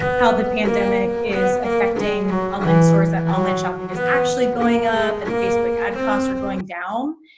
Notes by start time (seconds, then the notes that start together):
0.00 B3
0.66 A#3
1.34 B3
1.63 A#3
1.98 G#3
2.30 F#3
2.64 E3
3.30 F#3
3.95 B3
4.62 A#3
4.94 G#3
5.28 A#3
5.94 C4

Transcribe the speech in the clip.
how the pandemic is affecting online stores, that online shopping is actually going up and Facebook ad costs are going down.